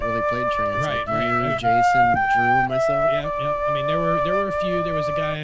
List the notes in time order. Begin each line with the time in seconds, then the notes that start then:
0.00 D5
1.06 E5
1.62 F5
2.15 G5
2.69 E5
3.22 D5